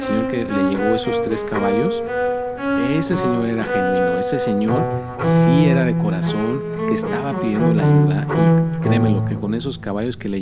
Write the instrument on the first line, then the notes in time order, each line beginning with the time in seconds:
double bass
0.00 C4
0.48 C#4
0.78 B3
1.03 A#3
1.29 G#3
1.57 A#3
2.07 B3
2.57 C#4
3.11 F#3
3.65 B3
4.68 B2
5.22 E3
6.26 G#3
6.77 A3
7.06 G#3
7.30 F#3
7.58 E3
7.79 D3
8.34 E3
8.84 A2